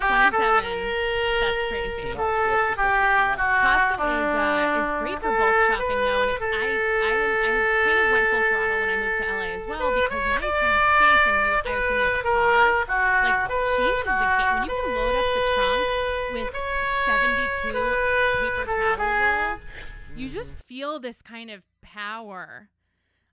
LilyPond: \new Staff \with { instrumentName = "oboe" } { \time 4/4 \tempo 4 = 98 g'8 a'8 ais'2~ ais'8 a'8~ | a'8 g'4 fis'4 d'4.~ | d'8 a'4 b'4 a'4.~ | a'1 |
b'8 cis''8 d''2 b'4 | ais'4 fis'4 b'4 fis'4 | b'2. cis''4~ | cis''4 b'4. a'8 gis'4 | }